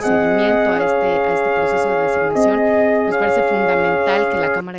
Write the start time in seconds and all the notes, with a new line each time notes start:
0.00 C4 G#4 D#5 F#5
0.75 C#4 C#5 F5
2.32 C4 D#5
3.08 C#4 C#5 F5